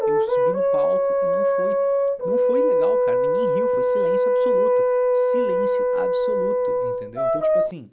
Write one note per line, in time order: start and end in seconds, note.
0.00 0.28 A4
0.28 0.54 B4
0.54 2.19 C#5
2.19 7.14 B4
7.15 7.41 E5
7.41 7.69 D#5